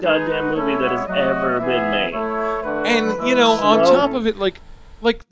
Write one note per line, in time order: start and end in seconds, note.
0.00 0.54 G#3
0.00 0.52 D#4
0.00 0.29 G#4
0.00 0.54 B4
0.30 0.56 F#4
0.54 0.80 A3
0.54 0.80 C#4
0.54 1.08 E4
0.54 1.06 C#5
0.80 1.06 G#3
0.80 1.06 B3
1.06 1.58 F#3
1.06 1.60 A3
1.06 1.60 F#4
1.06 1.57 D#5
1.57 2.10 E3
1.57 2.10 B3
1.57 2.11 G#4
1.57 2.10 E5
2.10 2.86 A3
2.10 2.63 A3
2.10 2.63 E4
2.10 2.62 C#5
2.62 3.15 D3
2.62 3.15 F#4
2.62 3.66 B4
2.86 2.99 G#3
3.03 3.16 F#3
3.16 3.68 E3
3.16 3.68 G#3
3.16 4.22 E4
3.68 4.20 A2
3.68 4.20 C#4
3.68 4.20 A4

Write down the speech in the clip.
goddamn movie that has ever been made. And you know, on top of it, like like